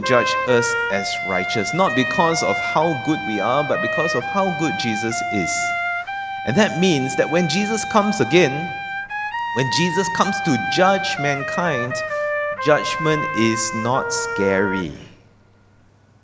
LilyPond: \new Staff \with { instrumentName = "trumpet" } { \time 4/4 \tempo 4 = 129 c''4 ais'4 f''2 | dis''4 f''4 g''2 | dis''4 g''2 f''4~ | f''4 g''2.~ |
g''2.~ g''8 gis''8 | ais''2 g''2 | f''8 dis''8 d''8 dis''8 d''4 c''4~ | c''2 ais'2 | }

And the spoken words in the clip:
judge us as righteous, not because of how good we are, but because of how good Jesus is. And that means that when Jesus comes again, when Jesus comes to judge mankind, judgment is not scary.